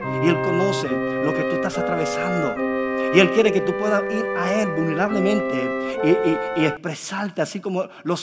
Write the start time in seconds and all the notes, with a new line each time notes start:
0.00 C3 D#4 G4 C5
0.83 C4 G4 C5 D#5
1.71 B3 G#4 D5 F5
2.55 C4 G4 C5 D#5
3.39 G3 B4 D5
5.08 C4 C5 E5
5.93 A3 F#5
5.99 A4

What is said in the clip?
Y Él conoce lo que tú estás atravesando. Y Él quiere que tú puedas ir a Él vulnerablemente y, expresarte, así como los